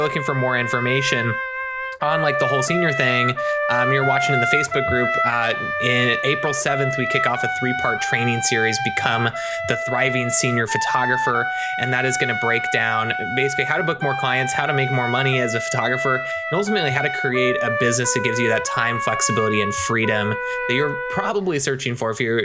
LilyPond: \new Staff \with { instrumentName = "trumpet" } { \time 4/4 \tempo 4 = 90 c''2. d''4 | e''4 d''4 f''4 e''4 | d''2 e''4 fis''4 | g''2 e''2 |
a''4 fis''2.~ | fis''4 g''4 fis''4 e''4~ | e''4 fis''4 d''4 b'4 | cis''2 b'2 | }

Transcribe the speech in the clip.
looking for more information on like the whole senior thing, um, you're watching in the Facebook group. Uh, in April 7th, we kick off a three part training series, Become the Thriving Senior Photographer. And that is going to break down basically how to book more clients, how to make more money as a photographer, and ultimately how to create a business that gives you that time, flexibility, and freedom that you're probably searching for. If you're,